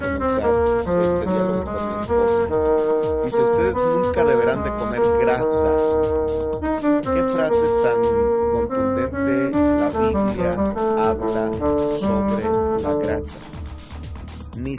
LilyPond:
\new Staff \with { instrumentName = "bassoon" } { \time 4/4 \tempo 4 = 145 cis'8 c'8 ais4 f4 fis4 | gis4 ais4 dis2 | ais4 b4 ais4 gis4 | ais4 dis2. |
dis'8 d'8 c'4 ais2~ | ais4 c'4 cis'4 d'4 | a8 g8 f8 g8 a4 a,4 | d4 g4 a4 d4 | }